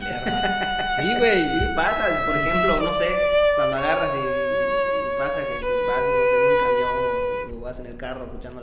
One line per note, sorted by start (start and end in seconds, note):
0.00 1.86 F#5
1.86 2.80 E5
2.80 3.73 D5
3.77 5.62 C#5
5.62 7.49 B4